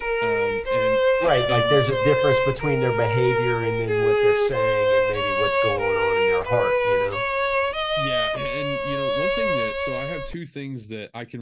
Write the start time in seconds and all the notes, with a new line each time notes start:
0.00 A#4
0.65 C5
1.27 D5
1.90 C5
2.59 A#4
3.86 G#4
4.52 C5
5.13 C#5
5.77 A#4
6.45 B4
7.11 C#5
7.73 D#5
8.35 C#5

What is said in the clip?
Um and right and, like there's a difference between their behavior and then what they're saying and maybe what's going on in their heart you know? Yeah and you know one thing that so i have two things that i can